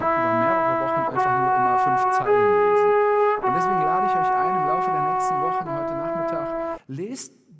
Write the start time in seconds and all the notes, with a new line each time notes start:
0.00 E4
1.15 F#4
2.25 G#4
3.42 F#4
5.64 E4